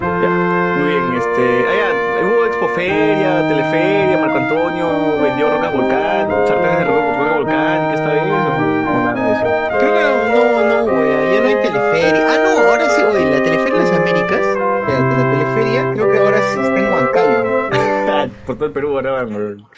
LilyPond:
<<
  \new Staff \with { instrumentName = "trumpet" } { \time 4/4 \tempo 4 = 105 c''2 d''2~ | d''4 g''2~ g''8 f''8 | g''2. f''4~ | f''4 g''2. |
gis''8 g''8 f''2 dis''4~ | dis''8 f''8 g''4 f''4 dis''4 | d''4. c''2~ c''8 | d''4 e''4 f''8 e''8 d''4 | }
  \new Staff \with { instrumentName = "horn" } { \time 4/4 a'2 ais'2~ | ais'1~ | ais'4 d''4 g'4 c''4 | ais'1 |
dis''2 d''4 c''4~ | c''8 d''8 dis''4 d''4 c''4~ | c''4 b'4 g'2 | b'4 c''2 b'4 | }
  \new Staff \with { instrumentName = "trombone" } { \time 4/4 f'1~ | f'4 dis'2.~ | dis'4 d'4 dis'2 | d'4 dis'4. f'8 g'8 f'8 |
dis'4 c''4 ais'8 gis'8 g'4 | gis'4 ais'4. gis'8 g'4 | gis'4 g'8 f'8 e'2 | g'2 a'8 c'8 d'4 | }
  \new Staff \with { instrumentName = "tuba" } { \time 4/4 f2 ais2~ | ais4 dis2 dis'4~ | dis'8 d'8 c'8 b8 c'8 g8 gis8 f8 | ais4 dis2 dis'8 d'8 |
c'8 ais8 gis4 ais4 c'4 | gis4 dis'4 ais4 c'4 | f4 g4 c2 | g4 c'8 b8 a4 g4 | }
>>